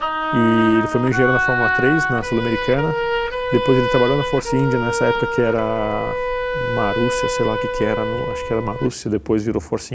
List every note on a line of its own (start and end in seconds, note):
0.00 1.11 D#4
1.11 2.21 F#4
2.21 2.76 B4
2.76 3.30 A#4
3.30 4.41 B4
4.44 5.56 A#4
5.56 8.89 B4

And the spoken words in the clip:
e ele foi meu engenheiro na Fórmula 3, na Sul-Americana. Depois ele trabalhou na Force India nessa época que era Marúcia, sei lá o que que era, no, acho que era Marúcia, depois virou Force